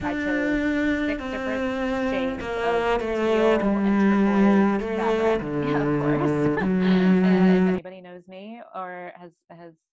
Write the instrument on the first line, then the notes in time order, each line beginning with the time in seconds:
cello
0.00 D4
1.19 C4
2.40 A#3
2.99 A3
3.61 G3
4.80 A3
5.40 D3
6.59 F#3